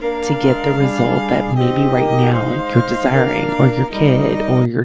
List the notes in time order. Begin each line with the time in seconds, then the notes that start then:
0.00 A#3 D4 A#4 F5
0.41 G#3
0.77 G3 G#4
1.55 C4 D#4 G4 D#5
1.95 A#3
2.31 G#3 C5 F5
3.10 A#3 D4 A#4
3.89 G3 D#4 D#5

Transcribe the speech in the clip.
to get the result that maybe right now you're desiring or your kid or your